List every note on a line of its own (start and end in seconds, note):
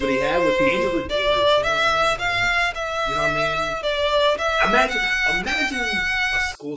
0.00 1.09 C5
1.09 1.63 D5
1.63 2.17 E5
2.18 2.73 F5
2.74 3.83 E5
3.83 4.37 D5
4.38 4.88 E5
4.88 5.42 F#5
5.46 5.71 G5
5.71 6.53 F#5